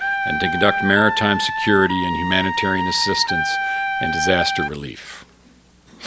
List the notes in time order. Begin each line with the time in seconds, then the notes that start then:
0.00 G5
0.94 A5
1.88 A#5
3.28 G5